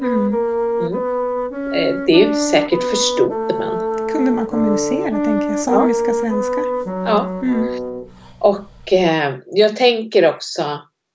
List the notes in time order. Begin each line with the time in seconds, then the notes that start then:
0.00 B3
0.31 A#3
0.91 B3
1.50 C#4
2.11 D4
2.69 B3
3.28 A3
4.49 D3
5.10 D4
5.67 A#3
6.28 B3
6.85 F#3
7.44 B2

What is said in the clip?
Mm. mm. Eh, det är ju inte säkert förstod man. Kunde man kommunicera, tänker jag, samiska, ja. svenska? Ja. Mm. Och eh, jag tänker också,